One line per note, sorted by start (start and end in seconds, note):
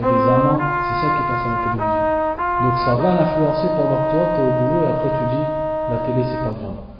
0.01 0.58 C4
0.58 1.77 F4
1.78 2.37 D#4
2.37 2.96 F4
2.98 6.53 D#4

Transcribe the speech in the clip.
ont des amants, c'est ça qui est à la télévision. Donc ça va l'influencer pendant que toi tu es au boulot et après tu dis la télé c'est pas grave.